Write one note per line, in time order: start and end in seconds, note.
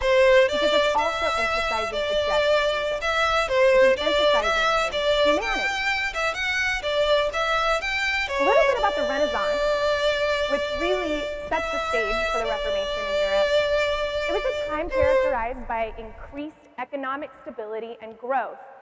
0.01 0.48 C5
0.48 0.96 D5
0.98 1.92 E5
1.92 3.00 D5
3.01 3.48 E5
3.48 3.96 C5
3.96 4.42 D5
4.42 4.90 E5
4.92 5.40 D5
5.41 6.13 G5
6.13 6.33 E5
6.33 6.81 F#5
6.82 7.30 D5
7.33 7.81 E5
7.81 8.28 G5
8.28 8.75 C#5
8.75 11.51 D5
11.52 12.44 E5
12.44 14.84 D5
14.90 15.38 C5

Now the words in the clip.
Because it's also emphasizing the death of Jesus, which is emphasizing his humanity. A little bit about the Renaissance, which really sets the stage for the Reformation in Europe. It was a time characterized by increased economic stability and growth